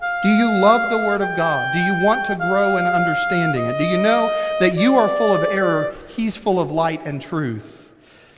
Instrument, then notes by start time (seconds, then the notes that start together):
clarinet
0.00 F5
1.19 G5
2.38 F5
3.55 D#5
4.75 D5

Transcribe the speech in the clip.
Do you love the Word of God? Do you want to grow in understanding it? Do you know that you are full of error? He's full of light and truth.